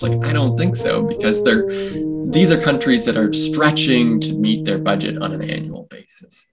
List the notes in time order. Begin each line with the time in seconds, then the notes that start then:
0.01 A#2
0.79 A#3
1.17 G#3
1.54 G3
1.91 D#3
2.32 A#3
3.08 D#3